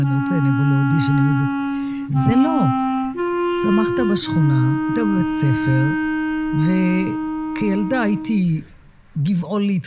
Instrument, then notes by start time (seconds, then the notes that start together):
clarinet
0.00 C#4
2.11 C4
3.14 F4
4.21 D#4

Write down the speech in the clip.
אני רוצה, אני אבוא לאודישנים וזה. זה לא. צמחת בשכונה, היית בבית ספר, וכילדה הייתי גבעולית